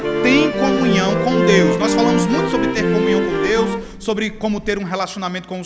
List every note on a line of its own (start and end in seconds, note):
0.00 0.52 D3
0.00 0.50 A3
0.00 0.52 F4
0.00 1.04 D5
0.52 0.77 G3
0.52 1.28 A#3
0.52 1.27 G4
0.78 1.04 F3
1.04 1.28 E3
1.04 1.79 C5
1.28 1.78 F3
1.28 1.80 A3
1.28 1.53 F4
1.54 1.78 D#4
1.78 2.03 G3
1.78 2.27 A#3
1.78 2.28 D4
1.78 2.80 A#4
2.03 2.28 F3
2.27 2.50 E3
2.27 3.28 C4
2.27 2.51 G4
2.50 2.75 C3
2.50 2.76 E4
2.76 3.02 F3
2.76 3.77 F4
2.76 3.29 A4
3.07 3.28 G3
3.28 3.54 A#3
3.28 3.54 D4
3.28 3.53 G4
3.53 3.80 G3
3.53 3.79 A#3
3.53 3.66 A4
3.67 3.80 A#4